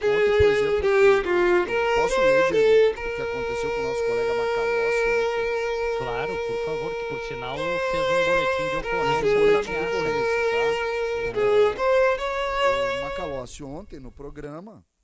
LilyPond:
\new Staff \with { instrumentName = "violin" } { \time 4/4 \tempo 4 = 143 gis'2 g'4 f'4 | ais'4 c''4 a'4 ais'4~ | ais'1~ | ais'1~ |
ais'2 c''2~ | c''4 ais'4 gis'4 ais'4~ | ais'2. gis'4 | c''4 cis''2. | }